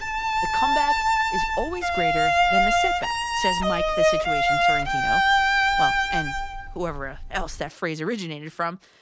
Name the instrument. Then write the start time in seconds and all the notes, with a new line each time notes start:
violin
0.00 A5
1.80 F5
3.01 A#5
3.62 D#5
4.24 F5
4.85 G5